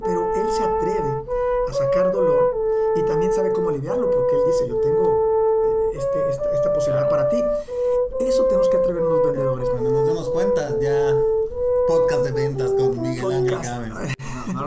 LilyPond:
\new Staff \with { instrumentName = "horn" } { \time 4/4 \tempo 4 = 141 a'2. b'4 | cis''4 b'4 a'2~ | a'4 b'2 a'4~ | a'2 cis''4 d''4~ |
d''2 b'4 c''4~ | c''4 b'4 c''8 b'8 a'4 | b'4 a'2 b'4~ | b'4 a'8 g'4 e'8 fis'4 | }